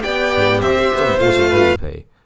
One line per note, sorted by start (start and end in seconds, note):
0.00 0.62 B3
0.00 1.17 G4
0.00 0.62 D5
0.00 0.60 G5
0.61 0.91 C4
0.61 1.49 C5
0.61 1.19 E5
0.94 1.19 B3
1.19 1.76 A3
1.19 1.76 F4
1.19 1.76 F5
1.49 1.76 B4